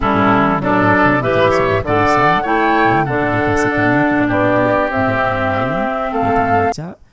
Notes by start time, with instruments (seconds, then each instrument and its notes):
0.00 bassoon G3, clarinet C#4, oboe E4, flute A4
0.59 bassoon F#3, clarinet D4, oboe A4, flute D5
1.20 bassoon E3, clarinet G4, oboe B4, flute E5
1.50 oboe C#5
1.83 bassoon D3, clarinet A4, oboe D5, flute F#5
2.42 bassoon A3, clarinet E4, oboe C#5, flute G5
3.04 bassoon D3, clarinet D4, oboe A4, flute F#5
3.69 bassoon D4
4.27 bassoon B3, oboe G4, flute D5
4.89 bassoon C4, clarinet C4, flute E5
6.11 bassoon A3, oboe A4, flute F5